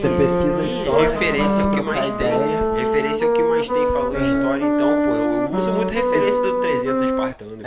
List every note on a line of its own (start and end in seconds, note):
0.01 0.89 F3
0.89 1.12 A#3
1.14 1.36 G#3
1.36 1.82 G3
1.84 2.28 G#3
2.28 3.18 A3
3.18 3.64 A#3
3.67 4.11 B3
4.11 4.57 C#4
4.59 5.51 D4
5.51 5.93 F#3
5.93 6.84 B3
6.84 7.30 C4